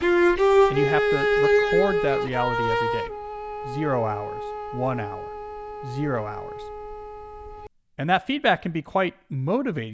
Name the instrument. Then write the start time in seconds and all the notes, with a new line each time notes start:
violin
0.01 F4
0.37 G4
0.73 G#4
2.32 A#4
3.08 G#4